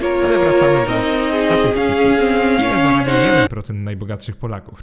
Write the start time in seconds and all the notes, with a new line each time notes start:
0.00 A#3 F4 A#4 C#5
0.83 C4 D#4 D#5
1.30 G#4
1.74 C#4 F5
2.18 C4
2.62 C#4 C#5
3.04 D#4 C5 F#5